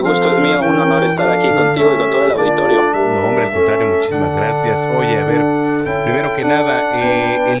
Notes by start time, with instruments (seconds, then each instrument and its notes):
0.00 tuba F3, trombone C4, horn A4, trumpet F5
0.58 tuba E3, trombone C#4, horn A#4, trumpet G5
1.17 tuba F3, trombone D4, horn A4, trumpet F5
1.50 tuba D3
1.76 tuba A3, trombone C#4, trumpet E5
2.07 horn G4
2.36 tuba A#3, trombone D4, horn F4, trumpet D5
2.66 tuba A3
2.93 tuba G3, horn A#4, trumpet E5
3.52 tuba A3, trombone C#4, horn A4
4.09 tuba D3, trombone D4, trumpet F#5
5.27 tuba D4
5.85 tuba C#4, trombone E4, trumpet G5
6.41 trombone D4, tuba D4, trumpet F#5
7.00 tuba B3, horn B4, trumpet G5